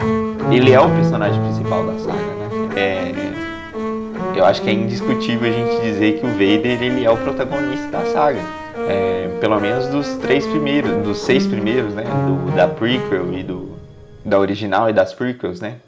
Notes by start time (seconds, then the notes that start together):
0.00 A3
0.42 C#3
0.62 A2
0.85 E3
1.24 A2
1.64 A3
2.10 G#3
2.49 A3
2.73 B3
2.93 C4
3.14 D4
3.32 E4
3.73 A3
4.17 F#3
4.58 G3
5.00 A3
5.41 A#3
6.24 D4
6.43 A#3
6.67 D#4
6.87 D4
7.11 C4
7.51 D4
7.93 A#3
8.34 D#4
8.74 A#3
9.59 B3
9.99 C4
10.22 A#3
10.41 A3
10.85 A#3
11.02 G#3
11.27 G3
11.66 G#3
12.08 C#3
12.48 D#3
12.92 G#3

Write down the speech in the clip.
Ele é o personagem principal da saga, né? É, eu acho que é indiscutível a gente dizer que o Vader ele é o protagonista da saga. É, pelo menos dos três primeiros, dos seis primeiros, né? Do, da prequel e do, da original e das prequels, né?